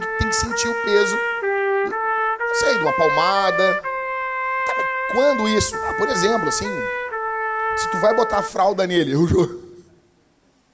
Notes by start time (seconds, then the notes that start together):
0.00 A4
0.49 A#4
1.42 G4
1.91 A4
2.39 A#4
2.85 C5
3.34 D5
3.84 C5
5.71 A4
6.63 B4
7.11 A4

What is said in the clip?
que, tem que sentir o peso, do, não sei, de uma palmada. Tá, mas quando isso? Ah, por exemplo, assim, se tu vai botar fralda nele, eu juro.